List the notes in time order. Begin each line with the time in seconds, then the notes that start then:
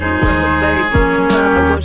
0.00 G#3 D#4 G#4 C5
0.89 A#3 C#4 C#5
1.35 G4